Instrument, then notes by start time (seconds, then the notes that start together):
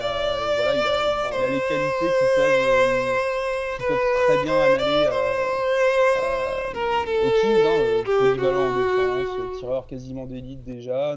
violin
0.00 D5
1.31 C5
3.79 B4
4.47 C5
4.78 D5
5.10 C5
6.73 A#4
7.06 A4
8.05 G4
8.38 F#4